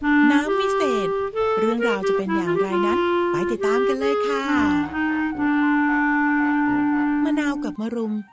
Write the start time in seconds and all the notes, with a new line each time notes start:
0.01 D4
0.44 G4
1.32 A4
1.78 A#4
2.00 G4
2.26 E4
2.44 F4
2.55 G4
2.69 F4
3.57 G4
3.97 G#4
4.43 D4
4.89 D#4
5.34 D4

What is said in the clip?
น้ำวิเศษเรื่องราวจะเป็นอย่างไรนั้นไปติดตามกันเลยค่ะมะนาวกับมะรุม